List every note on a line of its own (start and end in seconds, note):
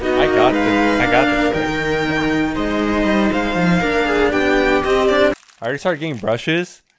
0.00 0.23 B3
0.00 1.01 D#4
0.00 0.49 F#4
0.00 0.53 D#5
0.23 0.49 A#3
0.49 1.00 G#3
0.49 1.00 B4
0.49 1.53 F5
1.00 1.52 A#3
1.00 1.52 D4
1.00 2.53 A#4
1.53 2.55 D#3
1.53 3.82 D#4
1.53 2.54 G5
2.54 3.04 G#3
2.54 3.80 C5
2.54 3.31 D#5
3.04 3.29 G3
3.31 3.55 G#3
3.31 4.31 F5
3.55 3.81 F3
3.80 4.32 A#3
3.80 4.83 D4
3.80 4.05 A#4
4.05 4.31 G#4
4.31 4.83 B3
4.31 5.33 G4
4.31 4.82 G5
4.83 5.34 C4
4.83 5.09 C4
4.83 5.07 D#5
5.07 5.34 D4
5.07 5.32 D5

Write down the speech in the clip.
I got the I got this, right? Yeah. I already started getting brushes